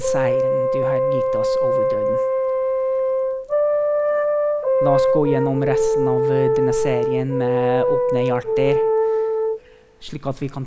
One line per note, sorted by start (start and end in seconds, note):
0.00 3.48 C5
3.48 4.63 D5
4.63 5.21 C5
5.23 5.52 A#4
5.53 7.28 A4
7.28 8.44 B4
8.44 9.60 A4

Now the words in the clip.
seieren du har gitt oss over døden. La oss gå gjennom resten av eh, denne serien med åpne hjerter, slik at vi kan